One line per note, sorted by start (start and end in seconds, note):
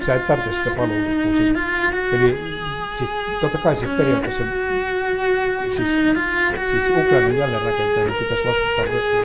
0.00 0.77 F4
0.79 1.55 D#4
1.55 1.92 F4
1.92 2.29 F#4
2.29 3.83 G#4
3.85 4.23 C#4
4.25 5.77 F#4
5.77 6.15 D#4
6.15 6.53 F4
6.56 7.30 F#4
7.30 8.07 G#4
8.08 8.85 A#4
8.86 9.24 G#4